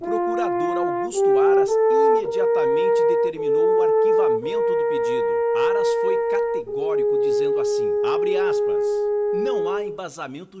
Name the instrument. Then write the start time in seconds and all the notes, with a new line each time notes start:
horn
0.01 F4
1.13 G4
1.67 A4
2.24 A#4
3.35 A4
4.42 A#4
6.66 G#4